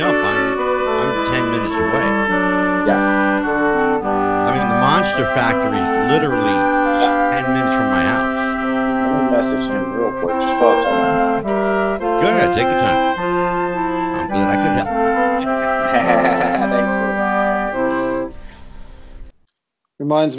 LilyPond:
<<
  \new Staff \with { instrumentName = "flute" } { \time 4/4 \tempo 4 = 105 d''2. cis''4 | d''4 b'4 a'4 g'4 | d''4 e''4 fis''4 g''4 | f''4 e''2.~ |
e''4 c''4 g''4 f''4 | e''4 f''4 g''4 a''4~ | a''4 g''4 f''4 e''4 | d''8 e''16 f''16 d''8 c''8 d''4 c''4 | }
  \new Staff \with { instrumentName = "oboe" } { \time 4/4 a'4 b'2 a'4~ | a'4 g'4 fis'4 d'4 | g'2 a'4 g'4~ | g'1~ |
g'2 c''2 | ais'4 c''2.~ | c''4 b'4 a'4 g'4 | a'4 g'2. | }
  \new Staff \with { instrumentName = "clarinet" } { \time 4/4 fis'2 e'2 | d'2~ d'8 c'8 b4~ | b4 c'2 d'4~ | d'4 c'2.~ |
c'2 e'4 c'4 | g'4 f'4. e'8 f'4 | e'4 d'4 c'2~ | c'2 b4 e'4 | }
  \new Staff \with { instrumentName = "bassoon" } { \time 4/4 d'8 cis'8 b8 a8 gis4 a8 g8 | fis4 g4 d4 g,4 | g4 c'8 b8 a4 b4~ | b4 c'2 c4~ |
c2 c'8 ais8 a4 | g4 a8 f8 c'4 f4~ | f4 g4 a8 b8 c'4 | f4 g2 c4 | }
>>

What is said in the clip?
up. I'm I'm ten minutes away. Yeah. I mean, the Monster Factory is literally Yeah. 10 minutes from my house. Let me message him real quick, just while it's on my mind here. Go ahead, take your time. I'm glad I could help. Thanks for the reminder. Reminds